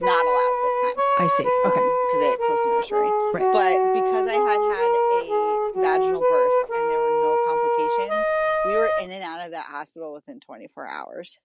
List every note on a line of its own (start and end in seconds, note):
0.01 0.95 B4
0.95 1.42 C#5
1.42 2.37 B4
2.37 2.85 A#4
2.89 3.35 G#4
3.35 4.29 F#4
4.29 4.75 G#4
4.75 5.23 A#4
5.26 5.71 G#4
5.71 6.18 F#4
6.18 6.65 B4
6.68 8.08 A#4
8.08 9.03 D#5